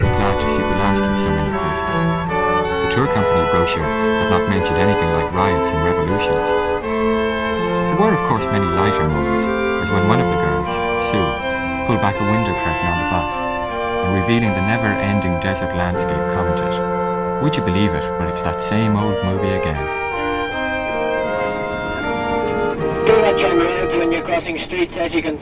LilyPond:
<<
  \new Staff \with { instrumentName = "oboe" } { \time 4/4 \tempo 4 = 79 b'2 cis''4 d''8 fis''8 | e''4 c''4 b'4 a'4 | b'4 c''4. d''8 e''4 | f''2 g''2 |
a''2 g''2~ | g''4 f''2.~ | f''2 g''2 | f''2 dis''2 | }
  \new Staff \with { instrumentName = "violin" } { \time 4/4 fis'4 g'2 a'4 | b'4 a'4 gis'4 a'4 | gis'4 a'2 g'4 | f'8 g'8 a'4 d''4 c''4~ |
c''4 d''2 c''4~ | c''1~ | c''4 d''8 c''8 ais'4 c''4~ | c''4 ais'8 gis'8 g'2 | }
  \new Staff \with { instrumentName = "trombone" } { \time 4/4 d'2 e'4 d'8 cis'8 | b4 e'4 d'4 e'4 | d'4 e'4 f'4 e'8 d'8 | c'4 f'2 e'4 |
f'2. e'4~ | e'4 a'2.~ | a'4 ais'8 gis'8 g'8 f'8 dis'4~ | dis'4 d'4 ais2 | }
  \new Staff \with { instrumentName = "double bass" } { \time 4/4 b8 a8 g4 fis8 e8 fis4 | gis4 a4 b4 c'4 | b4 a4 f4 c'8 ais8 | a4 f4 ais4 c'4 |
f'8 e'8 d'8 c'8 ais4 c'4~ | c'4 f2.~ | f4 ais4 dis'8 d'8 c'8 ais8 | gis4 ais4 dis2 | }
>>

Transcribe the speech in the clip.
be glad to see the last of so many places. The tour company brochure had not mentioned anything like riots and revolutions. There were, of course, many lighter moments, as when one of the girls, Sue, pulled back a window curtain on the bus and revealing the never ending desert landscape commented, Would you believe it, but it's that same old movie again. Do watch on roads when you're crossing streets. As you can